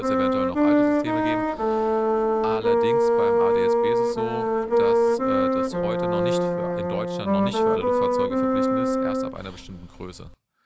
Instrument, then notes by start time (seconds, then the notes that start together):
bassoon
0.00 C4
0.54 D4
1.05 D#4
1.57 A3
2.62 A#3
4.14 A3
4.69 A#3
5.17 C4
5.71 F3
7.24 G3
7.51 A3
7.80 B3
8.28 C4